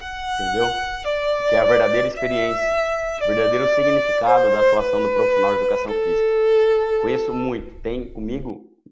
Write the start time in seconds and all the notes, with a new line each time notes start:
0.00 F#5
1.04 D5
2.16 E5
3.20 D5
4.26 C5
4.80 B4
5.88 A4